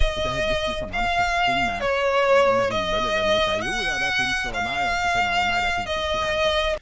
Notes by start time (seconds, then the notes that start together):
0.00 D#5
0.92 F5
1.80 C#5
2.70 D#5
3.61 F#5
4.53 F5
5.85 D#5